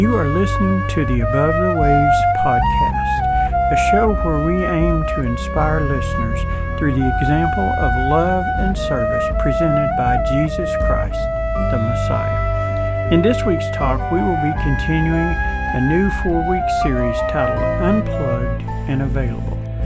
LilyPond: \new Staff \with { instrumentName = "flute" } { \time 4/4 \tempo 4 = 103 cis''2 dis''4 f''4 | fis''8 ais''8 gis''8 fis''8 f''4 dis''4~ | dis''4 cis''2. | fis''2. dis''4 |
e''4 fis''8 e''8 dis''4 e''4~ | e''1 | fis''4 gis''2. | fis''8 f''8 dis''2 cis''4 | }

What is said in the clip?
you are listening to the Above the Waves podcast, a show where we aim to inspire listeners through the example of love and service presented by Jesus Christ, the Messiah. In this week's talk, we will be continuing a new four week series titled Unplugged and Available.